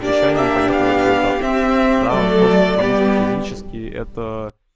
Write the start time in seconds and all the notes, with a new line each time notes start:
0.00 A#3 D4 G4 D5
0.36 E5
0.69 B3 F5
1.41 C4 E5
2.08 F#3 A3 A4 D5
2.80 G3 B3 G4